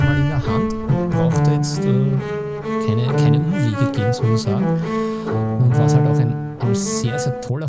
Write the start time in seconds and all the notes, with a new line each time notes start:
0.00 D4
0.45 A3
0.89 F3
1.12 E3
1.32 D3
1.74 G3
2.19 G#3
2.63 A3
3.12 D3
3.51 D4
3.72 C#4
3.96 B3
4.23 A3
4.44 G3
4.61 E3
4.84 A3
5.29 A2
5.72 D3
6.63 G3
6.85 A3
7.05 B3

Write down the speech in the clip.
einmal in der Hand und brauche da jetzt äh, keine, keine Umwege gehen sozusagen. Und was halt auch ein, ein sehr, sehr toller